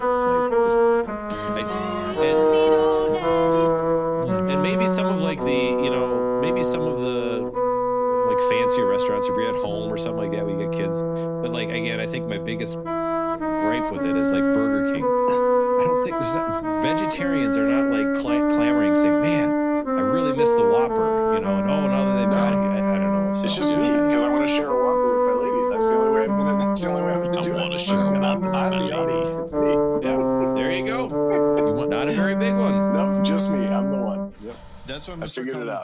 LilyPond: \new Staff \with { instrumentName = "bassoon" } { \time 4/4 \tempo 4 = 56 b8 ais8 gis4 dis4 e4 | fis4 b,2 b4~ | b4 e2. | e'8 dis'8 cis'4 b4 e'8 dis'8 |
cis'4 d'4. c'8 ais8 a8 | g2 d'4 b4 | a8 g8 f4 g8 fis8 e8 d8 | c4 d4 g2 | }